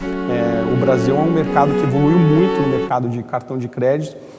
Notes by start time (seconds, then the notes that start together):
0.00 F#3 A3 C#4 F#4
1.45 B3 G#4
1.92 C#4 F#4 A4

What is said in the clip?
É, o Brasil é um mercado que evoluiu muito no mercado de cartão de crédito,